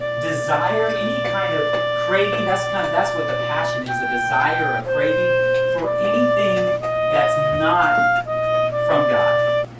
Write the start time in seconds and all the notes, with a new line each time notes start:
0.00 D5
3.86 G5
4.84 C5
5.83 D5
6.80 D#5
7.74 F5
8.25 D#5
8.71 D5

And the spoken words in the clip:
desire, any kind of craving. That's kind of that's what the passion is, a desire, a craving for anything that's not from God.